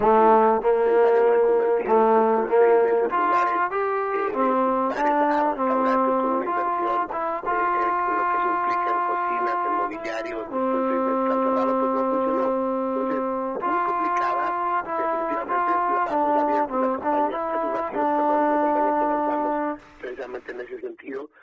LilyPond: \new Staff \with { instrumentName = "trombone" } { \time 4/4 \tempo 4 = 97 a4 ais2 a4 | ais4 f'4 g'4 c'4 | d'4 c'4. f'4 e'8 | f'1 |
e'4 c'2.~ | c'2 f'2 | e'4 f'4 d'4 c'8 d'8 | e'4 d'2. | }